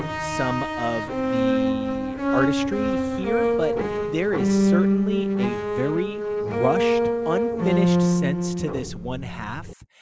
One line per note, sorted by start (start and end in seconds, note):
0.00 1.09 D#4
1.09 2.17 C4
2.17 2.70 C#4
2.70 3.23 C4
3.23 3.78 A#3
3.79 4.34 G#3
4.36 5.42 G3
5.42 6.51 G#3
6.51 7.60 A#3
7.60 8.69 F3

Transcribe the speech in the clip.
some of the artistry here, but there is certainly a very rushed, unfinished sense to this one half